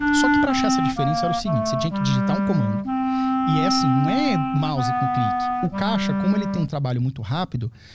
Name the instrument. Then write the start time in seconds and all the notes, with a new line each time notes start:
clarinet
0.00 D4
0.46 C4
0.95 A#3
1.43 A3
1.90 G3
2.84 C4
4.74 B3
5.69 G3